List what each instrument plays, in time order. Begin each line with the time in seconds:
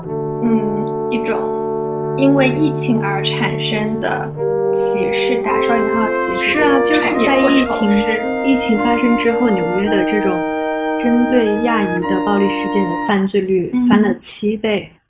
0.00 tuba D3, trombone A3, horn F#4, trumpet D5
4.34 tuba G3, trombone A#3, horn G4
5.45 tuba A3, trombone C4, trumpet C5
6.01 horn F4
6.53 trombone A#3, tuba A#3, trumpet D5
7.13 trombone C4, trumpet D#5
7.65 trombone D4, horn A#4, trumpet F5
8.17 tuba C4, trombone D#4
8.73 tuba D4, trombone F4
9.27 tuba A#3, trombone D4
9.83 tuba D#4, trombone D#4, trumpet G5
11.44 trumpet G#5
12.01 tuba D4, trombone F4, trumpet A#5